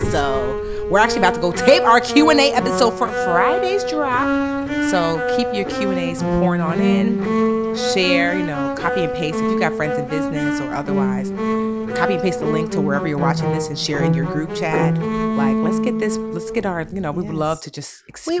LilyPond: \new Staff \with { instrumentName = "double bass" } { \time 4/4 \tempo 4 = 116 gis2 ais4 b4 | ais4 fis4 b2 | cis'4 d'4 b4 c'4 | f4 g4 a4 b8 cis'8 |
d'8 cis'8 b4 a4 b8 cis'8 | d'4 g4 a4 b4 | a8 g8 fis8 e8 dis4 e8 fis8 | gis8 e8 a2. | }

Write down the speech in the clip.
So we're actually about to go mm-hmm. tape our Q&A episode for Friday's drop. So keep your Q&As mm-hmm. pouring on in. Share, you know, copy and paste. If you got friends in business or otherwise, copy and paste the link to wherever you're watching this and share in your group chat. Like, let's get this, let's get our, you know, we would love to just expand.